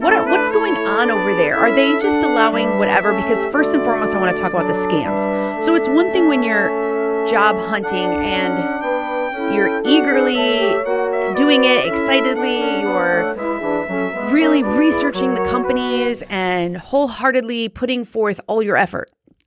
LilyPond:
<<
  \new Staff \with { instrumentName = "trumpet" } { \time 4/4 \tempo 4 = 119 a'8 b'8 cis''4 d''4 e''4 | fis''4 e''2 d''4~ | d''2 e''2~ | e''2.~ e''8 fis''8~ |
fis''4. g''2 fis''8~ | fis''8 e''4 fis''8 e''8 d''4 e''8~ | e''8 fis''2 e''4.~ | e''4 d''4 cis''4 b'4 | }
  \new Staff \with { instrumentName = "horn" } { \time 4/4 e'4 a'4. gis'8 a'4~ | a'4 b'4 a'8 g'8 fis'4~ | fis'4 a'4 b'4 a'4~ | a'1~ |
a'4. b'4 a'4. | b'8 cis''2 b'4 a'8~ | a'4. d''8 cis''8 b'8 gis'8 a'8 | b'8 cis''8 fis'8 gis'8 ais'4 b'4 | }
  \new Staff \with { instrumentName = "saxophone" } { \time 4/4 cis'8 d'8 e'4 d'4 e'4 | d'2 cis'4 a4~ | a4 d'2. | cis'2.~ cis'8 d'8~ |
d'2~ d'8 e'4 fis'8 | gis'8 a'8 g'8 fis'2 e'8~ | e'8 d'2 e'8 d'8 cis'8 | b8 cis'8 d'8 e'8 fis'2 | }
  \new Staff \with { instrumentName = "bassoon" } { \time 4/4 a2 b4 cis'4 | d'4 g4 a4 d4~ | d4 fis4 g4 a4~ | a2.~ a8 d'8~ |
d'8 cis'4 b4 cis'4 d'8~ | d'8 a4 ais4 b4 cis'8~ | cis'8 d'8 cis'8 b8 a8 gis8 e8 fis8 | gis8 ais8 b4 fis4 b,4 | }
>>